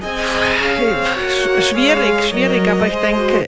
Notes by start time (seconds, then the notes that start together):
0.00 C4 G#4 D#5 G#5
0.58 C#4 C#5 F5
0.90 C4
1.15 A#3 F#4 F#5
1.73 G#3 G#4 F5
2.30 F#3 A#4 D#5
2.87 G#3 G#4 C5
3.16 F#4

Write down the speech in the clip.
Schwierig, schwierig, aber ich denke,